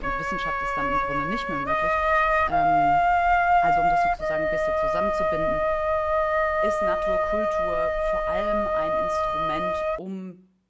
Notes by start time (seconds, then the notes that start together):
0.02 C#5
1.66 D#5
2.50 F5
4.19 D#5